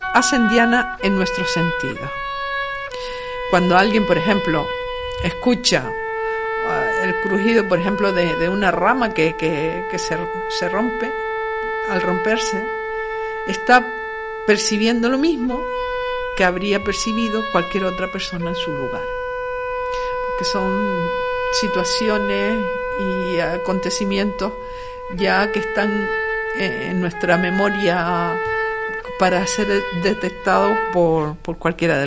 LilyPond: \new Staff \with { instrumentName = "oboe" } { \time 4/4 \tempo 4 = 62 fis'4 b'4 cis''4 b'4~ | b'2 a'2 | b'4 a'2.~ | a'1 |
b'4 cis''2 b'4~ | b'1~ | b'2 a'2 | gis'4 a'4 b'4. a'8 | }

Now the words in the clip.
hacen diana en nuestros sentidos. Cuando alguien, por ejemplo, escucha el crujido, por ejemplo, de, de una rama que, que, que se, se rompe, al romperse, está percibiendo lo mismo que habría percibido cualquier otra persona en su lugar. Porque son situaciones y acontecimientos ya que están en nuestra memoria para ser detectado por, por cualquiera de